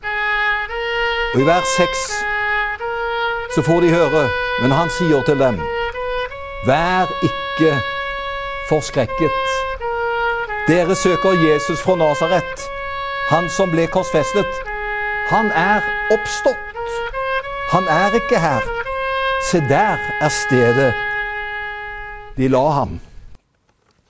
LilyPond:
\new Staff \with { instrumentName = "oboe" } { \time 4/4 \tempo 4 = 86 gis'4 ais'4 c''4 gis'4 | ais'4 b'2. | ais'8 b'8 cis''2.~ | cis''4 c''4 ais'4 gis'8 cis''8~ |
cis''4 c''4 cis''2 | c''4 gis'2. | ais'8 c''8 cis''4. c''16 ais'16 c''4 | gis'1 | }